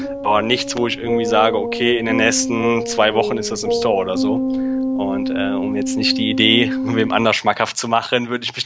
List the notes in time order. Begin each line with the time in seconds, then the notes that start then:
0.00 C#4
1.05 A#3
2.07 C4
2.59 A#3
3.10 G#3
3.64 A#3
4.13 C4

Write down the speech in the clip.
Aber nichts, wo ich irgendwie sage, okay, in den nächsten zwei Wochen ist das im Store oder so. Und äh, um jetzt nicht die Idee, wem anders schmackhaft zu machen, würde ich mich